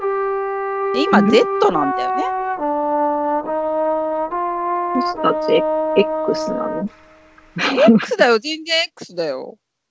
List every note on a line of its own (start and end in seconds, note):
0.00 1.71 G4
1.73 2.58 F#4
2.58 3.44 D4
3.46 4.30 D#4
4.30 5.15 F4
5.15 6.86 D#4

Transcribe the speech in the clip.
で、今うん Z なんだよね。私たち X なの？X だよ、全然 X だよ。